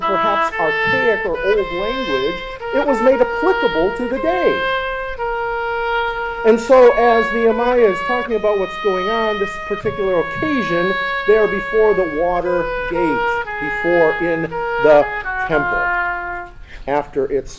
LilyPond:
\new Staff \with { instrumentName = "oboe" } { \time 4/4 \tempo 4 = 116 e'4 a'4. b'8 c''4~ | c''4 ais'8 a'8 ais'2 | c''2 ais'2~ | ais'4 cis''4. b'8 cis''4 |
dis''2. cis''4~ | cis''1 | b'4 ais'4 gis'2 | ais'4 gis'8 fis'8 f'2 | }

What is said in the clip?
perhaps archaic or old language, it was made applicable to the day. And so, as Nehemiah is talking about what's going on this particular occasion, they are before the water gate, before in the temple, after it's